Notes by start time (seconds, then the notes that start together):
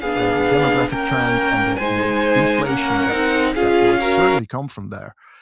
0.00 B3 D4 G#4 F5
0.88 A#3 C#4 A#4 G5
1.76 G#3 D#4 C5 G#5
2.62 A#3 C#4 A#4 F#5
3.10 C4 D#4
3.54 C#4 F4 G#4 F5
4.00 F#4 A#4